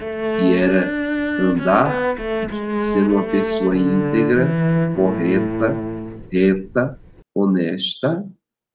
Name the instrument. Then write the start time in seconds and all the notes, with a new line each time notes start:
cello
0.00 A3
0.63 D4
1.58 C#4
1.86 B3
2.17 A3
2.51 G#3
3.10 A3
3.73 D3
4.35 E3
4.94 A2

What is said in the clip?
que era andar sendo uma pessoa íntegra, correta, reta, honesta